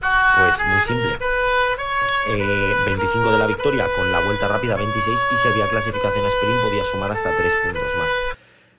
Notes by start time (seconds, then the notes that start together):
0.01 F#4
0.58 G#4
0.86 A#4
1.20 B4
1.77 C#5
2.39 B4
2.97 A#4
3.58 B4
4.75 C#5
5.92 B4
7.13 A4
7.74 B4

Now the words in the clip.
Pues muy simple. 25 eh, de la victoria con la vuelta rápida 26 y si había clasificación a sprint podía sumar hasta 3 puntos más.